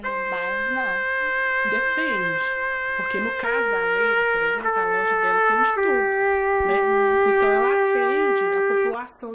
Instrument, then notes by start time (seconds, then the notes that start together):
trumpet
0.03 C5
3.43 A#4
4.64 A4
5.76 G4